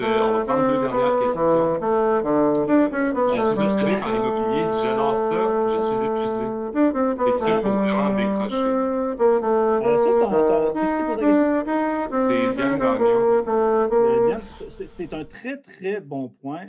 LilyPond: \new Staff \with { instrumentName = "bassoon" } { \time 4/4 \tempo 4 = 134 a4 c'4 b4 e4 | a4 d4 d'8 cis'8 b8 a8 | g4 a2.~ | a2. d'8 c'8 |
b8 a8 g2 c'4~ | c'8 ais8 a4 ais4 dis4 | dis'4 d'4 dis'4 c'4 | cis'8 c'8 ais4 a4 ais4 | }